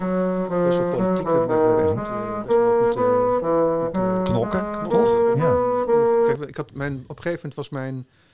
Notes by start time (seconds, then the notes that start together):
0.00 F#3
0.48 F3
0.97 F#3
1.24 E3
1.47 D#3
1.95 G#3
2.47 A#3
2.95 B3
3.41 E3
3.93 F#3
4.40 G#3
4.88 A#3
5.38 B3
5.86 A#3